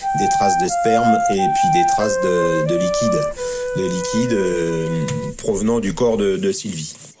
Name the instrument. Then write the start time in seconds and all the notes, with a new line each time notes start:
flute
0.00 G5
0.67 F5
1.36 G5
1.99 C5
2.65 D5
3.36 B4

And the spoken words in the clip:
des traces de sperme et puis des traces de, liquide, de liquide provenant du corps de, Sylvie.